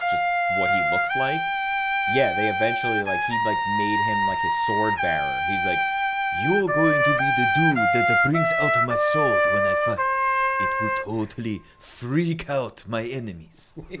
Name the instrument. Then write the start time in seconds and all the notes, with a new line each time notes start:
trumpet
0.00 F5
1.09 G5
3.05 G#5
3.30 A#5
4.96 G5
6.67 D5
7.18 G5
7.75 F5
8.33 E5
8.89 D5
9.97 C5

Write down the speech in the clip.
just what he looks like. Yeah, they eventually like he like made him like his sword bearer. He's like, you're going to be the dude that brings out my sword when I fight. It will totally freak out my enemies.